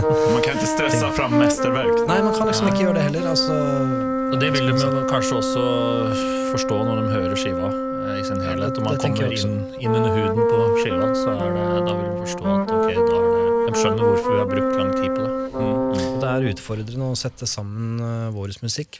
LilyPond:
\new Staff \with { instrumentName = "bassoon" } { \time 4/4 \tempo 4 = 116 dis4 dis'4. d'8 c'8 ais8 | a4 g4 c'2~ | c'1~ | c'1~ |
c'2. a4 | ais4 c'4 f2 | g8 a8 ais4. a8 ais8 b8 | c'2 c2 | }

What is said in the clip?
Man kan inte stressa fram mästerverk. Nei, man kan liksom ikke gjøre det heller. Altså, Og det vil de jo kanskje også forstå når de hører skiva eh, i sin Ja, helhet. det- Om man kommer inn, inn under huden på skiva, så er det, da vil de forstå at ok, da er det De skjønner hvorfor vi har brukt lang tid på det. Og det er utfordrende å sette sammen uh, vår musikk.